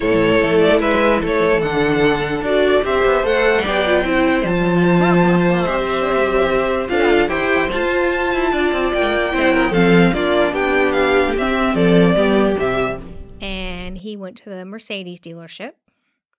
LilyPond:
<<
  \new Staff \with { instrumentName = "violin" } { \time 4/4 \tempo 4 = 148 cis''4. d''8 e''4 cis''4 | fis''2 d''4 e''4 | fis''4 g''2 a''4~ | a''2 e''2~ |
e''4 f''4 g''4 a''4~ | a''2 g''2 | f''4 d''4 g''4 f''4 | e''4 d''2 e''4 | }
  \new Staff \with { instrumentName = "violin" } { \time 4/4 a'2 b'4 a'4~ | a'2. c''4~ | c''4 d''4 c''2~ | c''1~ |
c''4 a'4 c''2~ | c''4 d''2 c''8 ais'8 | a'4 f'4 g'2~ | g'4 a'4 g'2 | }
  \new Staff \with { instrumentName = "viola" } { \time 4/4 e'1 | d'2 fis'4 g'4 | a'4 g'8 f'8 e'4 f'4~ | f'2 g'2~ |
g'4 f'4 g'4 f'4~ | f'2. e'4 | c'4 d'2. | c'2 b4 g4 | }
  \new Staff \with { instrumentName = "cello" } { \time 4/4 a,4 a4 gis4 a4 | d2 d'4 c'8 b8 | a4 b4 c'4 f4~ | f2 c'2~ |
c'4 d'4 e'4 f'4~ | f'8 e'8 d'8 c'8 ais4 c'4 | f4 ais4 b2 | c'4 f4 g4 c4 | }
>>